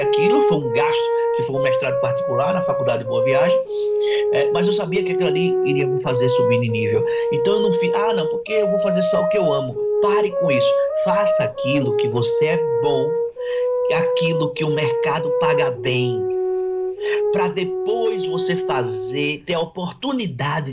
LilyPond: \new Staff \with { instrumentName = "horn" } { \time 4/4 \tempo 4 = 99 gis'4 ais'4. c''8 cis''4~ | cis''4 c''4 gis'2 | fis'2 b'4 ais'4~ | ais'2 dis''2 |
gis'4 cis''4 dis''4 cis''8 gis'8 | ais'2 b'2 | ais'4 b'4 fis'2 | gis'4 fis'2. | }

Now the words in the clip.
aquilo, foi um gasto que foi um mestrado particular na faculdade de Boa Viagem, é, mas eu sabia que aquilo ali iria me fazer subir de nível. Então eu não fiz, ah não, porque eu vou fazer só o que eu amo. Pare com isso, faça aquilo que você é bom, aquilo que o mercado paga bem, para depois você fazer, ter a oportunidade